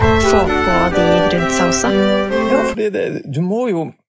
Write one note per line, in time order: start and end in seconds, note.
0.00 0.44 A3
0.00 0.22 A4
0.00 0.23 C5
0.00 0.46 E5
0.22 0.44 G4
0.22 0.47 B4
0.44 0.68 D4
0.44 0.66 F#4
0.44 0.90 A4
0.44 0.92 F#5
0.68 0.91 C4
0.68 0.90 E4
0.90 1.37 B3
0.90 1.35 D4
0.90 2.50 G4
0.90 1.37 D5
1.35 1.81 C4
1.35 1.84 C4
1.35 1.83 E5
1.83 2.30 G3
1.83 2.27 B3
1.83 2.29 D5
2.27 2.74 A3
2.27 2.73 C4
2.27 2.74 C5
2.51 2.74 F#4